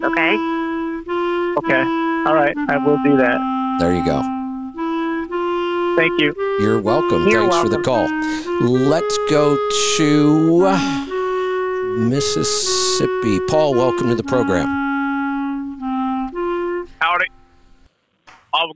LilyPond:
\new Staff \with { instrumentName = "clarinet" } { \time 4/4 \tempo 4 = 114 e'2 f'4 e'4~ | e'8. d'16 c'2.~ | c'4 e'4 f'2 | g'4 f'2 dis'4 |
f'8 g'8 gis'2. | cis'4 fis'2 gis'4 | fis'2 f'4 cis'4~ | cis'2 c'4 f'4 | }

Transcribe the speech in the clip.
okay? Okay. All right. I will do that. there you go. Thank you. You're welcome. You're Thanks for the call. Let's go to Mississippi. Paul, welcome to the program. Howdy. I've